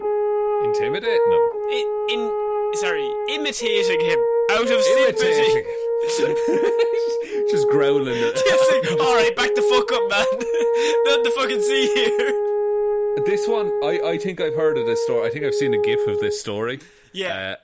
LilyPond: \new Staff \with { instrumentName = "horn" } { \time 4/4 \tempo 4 = 117 gis'2 ais'4 gis'4~ | gis'2. ais'4~ | ais'4 c''4 a'4 ais'4~ | ais'2~ ais'16 gis'4. ais'16~ |
ais'16 c''4 ais'4 gis'4 ais'8 c''16~ | c''16 ais'2 gis'4.~ gis'16~ | gis'1 | ais'2 gis'2 | }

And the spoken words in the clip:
Intimidating them. I, in sorry, imitating him out of Imitating sympathy. Just growling. It's like, all right, back the fuck up, man. Nothing to fucking see here. This one, I, I think I've heard of this story. I think I've seen a gif of this story. Yeah.